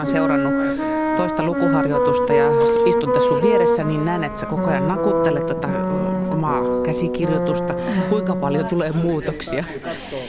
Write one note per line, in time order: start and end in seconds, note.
0.00 0.76 C#4
0.76 1.50 D#4
1.50 1.88 C#4
1.91 2.27 B3
2.27 3.03 A#3
3.04 3.40 B3
3.40 3.78 A#3
3.79 4.55 G#3
4.55 4.92 F#3
4.92 5.65 E3
5.65 6.41 F#3
6.45 7.20 B2
7.20 7.94 F3
7.94 8.70 F#3